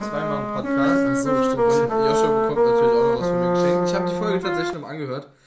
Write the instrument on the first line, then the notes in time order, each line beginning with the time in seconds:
bassoon
0.00 G#3
0.62 C#4
1.24 C4
1.56 A#3
1.88 A3
2.54 A#3
3.19 F3
4.41 F4